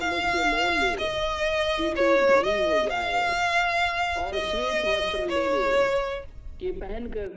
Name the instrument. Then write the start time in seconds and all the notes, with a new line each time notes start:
violin
0.00 F5
0.98 D#5
1.96 C#5
2.43 D#5
2.89 F5
4.32 D#5
5.29 C#5